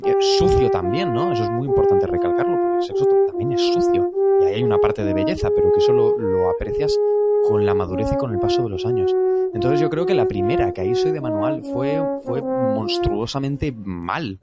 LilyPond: \new Staff \with { instrumentName = "horn" } { \time 4/4 \tempo 4 = 145 g'2 f'2 | g'4 f'2 g'4 | f'2 g'4 gis'4 | dis'4 gis'2 ais'4 |
gis'2. cis'4 | f'4 fis'2 f'4 | fis'4 f'4 fis'4 dis'4 | cis'4. c'16 ais16 c'4 f'4 | }